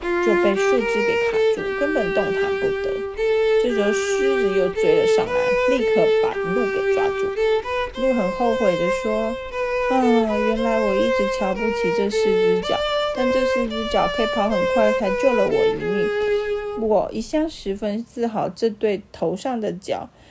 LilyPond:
\new Staff \with { instrumentName = "violin" } { \time 4/4 \tempo 4 = 114 f'4 g'8 ais'4 a'8 g'4~ | g'2 a'4 g'4~ | g'4 a'4 b'4 a'4 | g'2 a'8 b'8 c''4~ |
c''2 b'4 a'8 b'8 | c''2 ais'4 a'4 | d''4 c''4 d''4. c''8~ | c''8 b'4 a'8 gis'2 | }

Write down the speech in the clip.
就被树枝给卡住，根本动弹不得。这时候狮子又追了上来，立刻把鹿给抓住。鹿很后悔的说：“啊，原来我一直瞧不起这四只脚，但这四只脚可以跑很快，才救了我一命。我一向十分自豪这对头上的角。”